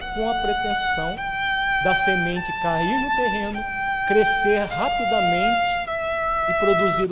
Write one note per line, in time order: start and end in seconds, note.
0.00 1.16 F#5
1.16 2.34 G5
2.35 3.52 A5
3.54 4.70 G5
4.70 5.87 F5
5.87 7.04 E5